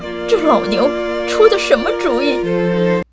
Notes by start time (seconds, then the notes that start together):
0.00 A#3 F4 D5
1.79 F4 A#4
2.42 F3 A4 C5
2.73 D#4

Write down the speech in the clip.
这老牛出的什么主意？”